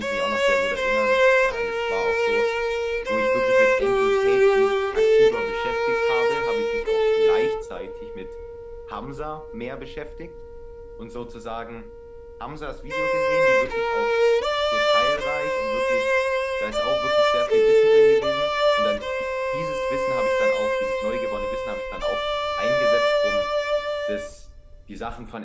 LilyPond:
\new Staff \with { instrumentName = "violin" } { \time 4/4 \tempo 4 = 79 cis''4 c''4 ais'2 | c''4 g'4. a'8 ais'4~ | ais'4 a'4 ais'2~ | ais'1~ |
ais'4 c''4 ais'4 d''4 | c''2 d''4 a'4 | d''4 c''2.~ | c''4 d''2. | }